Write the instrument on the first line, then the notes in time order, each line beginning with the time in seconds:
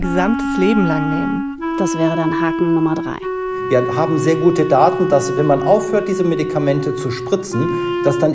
clarinet
0.01 C#4
1.58 E4
3.19 F#4
7.50 F4